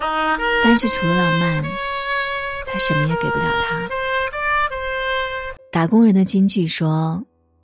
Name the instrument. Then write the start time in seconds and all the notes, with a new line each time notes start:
oboe
0.00 D#4
0.38 A#4
0.81 C5
1.62 C#5
2.66 C5
3.09 A#4
3.89 C5
4.32 D5
4.70 C5